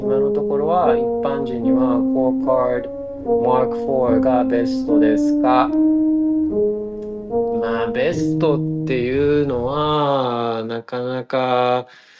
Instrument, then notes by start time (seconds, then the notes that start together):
tuba
0.00 G#3
0.83 A#3
1.63 C4
2.43 C#4
3.25 A#3
4.07 C4
4.87 D4
5.68 D#4
6.50 G#3
7.30 A#3
8.12 D#3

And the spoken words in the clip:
今のところは一般人には4カード Mark IV がベストですか？まあ、ベストっていうのはなかなか